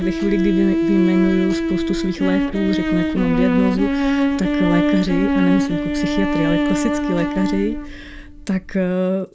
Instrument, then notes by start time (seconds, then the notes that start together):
viola
0.00 E4
2.18 C#4
2.54 D#4
3.16 B3
3.77 C#4
4.43 D4
5.08 C#4
5.68 D4